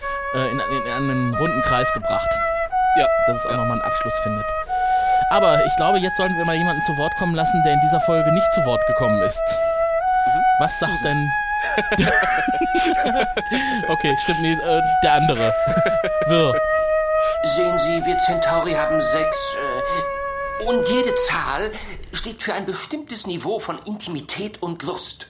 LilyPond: \new Staff \with { instrumentName = "flute" } { \time 4/4 \tempo 4 = 90 cis''2 dis''4 e''4 | fis''8 e''8 dis''2 fis''4 | e''8 fis''8 gis''2 fis''4 | e''4 dis''4 e''4 fis''4 |
gis''2 fis''2 | gis''2 fis''4 e''4 | dis''2 e''4 fis''8 e''8 | dis''4 cis''2 b'4 | }